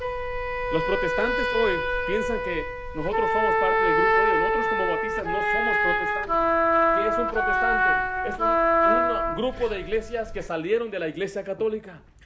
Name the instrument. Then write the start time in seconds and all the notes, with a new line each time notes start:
oboe
0.00 B4
3.11 A4
5.24 G#4
6.27 E4
7.34 F#4
8.38 E4